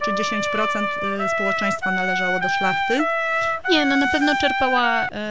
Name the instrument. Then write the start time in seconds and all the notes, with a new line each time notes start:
trumpet
0.00 D5
1.18 E5
1.81 F#5
2.41 G5
2.98 E5
3.63 F#5
4.20 G5
4.82 F#5